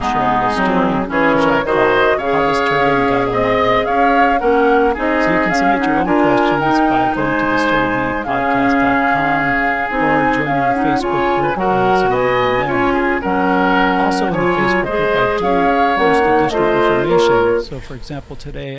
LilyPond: <<
  \new Staff \with { instrumentName = "flute" } { \time 4/4 \tempo 4 = 109 gis'2 cis''4 dis''4 | f''2 dis''4 f''4 | fis''4 dis''4 f''8 fis''8 gis''4 | g''4 gis''2 f''4~ |
f''2 gis''4 f''8 fis''8 | gis''4 fis''4 gis''2 | fis''2 gis''4 dis''4 | f''4 fis''4 dis''4 cis''4 | }
  \new Staff \with { instrumentName = "oboe" } { \time 4/4 dis'2 gis'8 ais'8 c''4 | cis''2 dis''4 cis''4 | ais'4 gis'2 ais'4~ | ais'4 c''2 gis'4~ |
gis'1 | cis''8. b'16 ais'4 dis''4 cis''8 gis'8 | ais'2 cis''4 c''4 | cis''2 c''4 ais'4 | }
  \new Staff \with { instrumentName = "clarinet" } { \time 4/4 b4 c'4 cis'4 fis'4 | gis'1 | cis'4 dis'4 cis'8 dis'8 f'4 | dis'2. cis'4~ |
cis'2 dis'4 cis'8 dis'8 | f'4 fis'2 f'4 | cis'2 f'4 gis'4~ | gis'4 cis'8 dis'8 f'2 | }
  \new Staff \with { instrumentName = "bassoon" } { \time 4/4 gis4 fis4 e4 dis4 | cis4 cis'4 c'4 cis'4 | ais4 c'4 cis'4 d'4 | dis'4 gis2 cis4~ |
cis2 c'4 cis'4 | cis4 fis4 b4 cis'4 | fis2 f8 fis8 gis4 | cis'4 ais4 a4 ais4 | }
>>